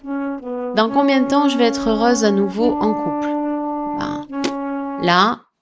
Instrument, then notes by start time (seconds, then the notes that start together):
saxophone
0.00 C#4
0.39 B3
0.83 C#4
2.54 D4
4.25 C#4